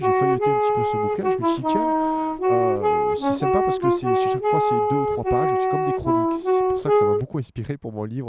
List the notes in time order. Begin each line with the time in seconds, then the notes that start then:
0.00 F#4
0.37 G#4
1.20 F#4
1.39 E4
1.61 D#4
2.38 F#4
2.79 G#4
3.17 C#4
3.39 F#4
3.78 F4
4.01 F#4
4.40 G#4
5.20 F#4
6.01 E4
6.41 F#4
6.84 G#4